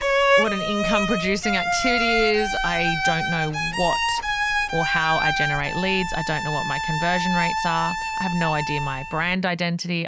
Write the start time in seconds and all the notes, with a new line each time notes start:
0.01 C#5
0.44 D#5
1.42 F5
2.33 G5
3.53 G#5
3.72 A#5
4.22 G#5
4.68 G5
5.64 A5